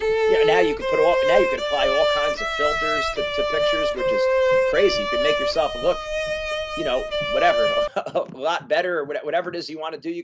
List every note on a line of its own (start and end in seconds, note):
0.00 0.78 A4
0.80 1.57 C5
1.57 2.36 D5
2.36 3.15 E5
3.15 3.94 D5
3.97 4.74 C5
4.74 5.53 D5
5.54 7.11 D#5
7.11 7.88 D5